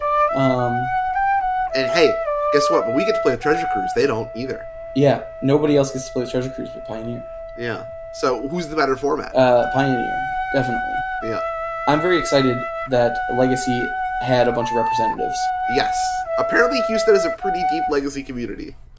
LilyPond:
\new Staff \with { instrumentName = "flute" } { \time 4/4 \tempo 4 = 107 d''8 e''8 fis''4 g''8 fis''8 e''4 | d''4 e''4 fis''4 e''4~ | e''1~ | e''1~ |
e''4 fis''2. | e''2. fis''4~ | fis''2 a''4 fis''4~ | fis''4 e''2 fis''4 | }